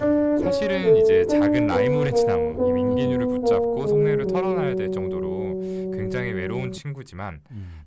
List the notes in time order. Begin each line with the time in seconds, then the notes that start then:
0.00 D4
0.42 C#4
0.83 A3
1.28 D4
1.72 B3
2.11 A#3
2.57 B3
3.42 A#3
3.83 G#3
4.23 F#3